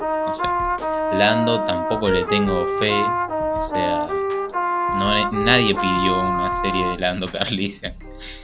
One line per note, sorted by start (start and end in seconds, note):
0.00 0.38 D#4
0.38 0.79 F4
0.81 2.04 D#4
2.04 2.25 A#4
2.27 2.46 G#4
2.46 2.87 G4
2.88 3.29 F4
3.29 3.69 D#4
3.69 4.08 D4
4.08 4.49 G4
4.53 5.32 F4
5.32 5.73 G4
5.75 6.98 F4